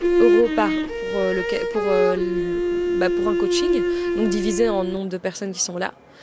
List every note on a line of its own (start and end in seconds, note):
0.01 0.44 F4
0.44 0.87 D#4
0.88 1.74 A#4
1.74 2.16 G#4
2.16 4.97 F4